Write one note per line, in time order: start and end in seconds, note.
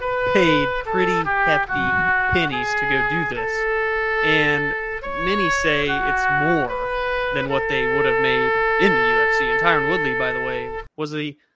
0.00 0.83 B4
0.85 1.24 A4
1.24 1.66 G4
1.67 2.51 F#4
2.51 3.34 G#4
3.35 5.02 A4
5.02 5.85 C#5
5.86 6.68 F#4
6.68 7.48 B4
7.48 10.82 A4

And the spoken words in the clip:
paid pretty hefty Mhm. pennies to go do this. And many say it's more than what they would have made in the UFC. And Tyron Woodley, by the way, was the